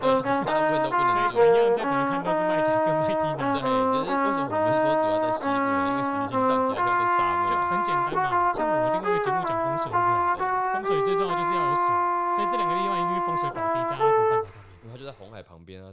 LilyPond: \new Staff \with { instrumentName = "trombone" } { \time 4/4 \tempo 4 = 133 c'8 cis'8 dis'4 f'4 ais4 | cis'4 dis'2~ dis'8 cis'8 | c'4 cis'4 dis'2 | cis'2 c'4 f'4~ |
f'2 fis'8 f'8 dis'4 | gis'8 fis'8 e'4 f'4 fis'4 | g'4 f'2.~ | f'2 e'4 a'4 | }